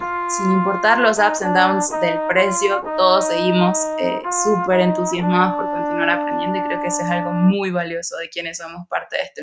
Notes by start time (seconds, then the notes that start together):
0.00 F4
1.17 D#4
1.42 D4
1.91 D#4
2.35 F4
2.85 D#4
4.23 F4
4.70 D#4
5.20 D4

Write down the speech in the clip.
sin importar los ups and downs del precio, todos seguimos eh, súper entusiasmados por continuar aprendiendo y creo que eso es algo muy valioso de quienes somos parte de este